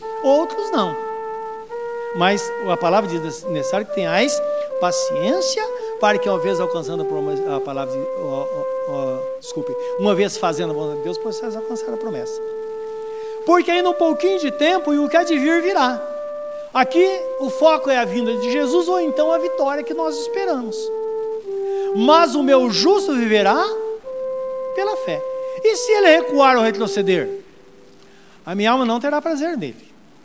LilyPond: \new Staff \with { instrumentName = "horn" } { \time 4/4 \tempo 4 = 70 a'2 ais'2 | c''8 d''4 c''4 b'16 a'16 b'4 | g'4 c''2 b'4 | a'1 |
d''2.~ d''8 c''8~ | c''4 b'4 c''4 ais'4 | a'4 g'4 f'8 g'8 a'4 | c''2 b'4 g'4 | }